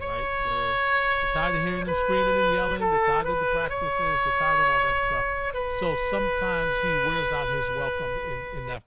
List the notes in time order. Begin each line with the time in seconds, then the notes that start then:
0.00 C#5
1.87 B4
2.79 A4
3.23 B4
3.69 C#5
5.53 B4